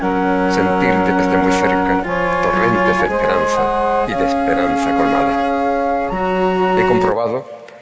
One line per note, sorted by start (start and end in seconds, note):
0.00 2.04 F#3
0.00 2.03 C#4
0.00 2.03 A#4
0.00 2.04 F#5
2.03 2.52 F3
2.03 3.05 F4
2.03 3.07 C#5
2.03 3.54 G#5
2.52 3.03 F#3
3.07 4.10 G#3
3.07 6.12 G#4
3.07 4.08 C5
3.54 4.05 F#5
4.08 6.11 C#4
4.08 7.12 C#5
4.08 6.08 F5
6.08 7.12 F#3
6.08 7.12 F#4
6.08 7.10 A#5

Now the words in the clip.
Sentir desde muy cerca torrentes de esperanza y de esperanza colmada. He comprobado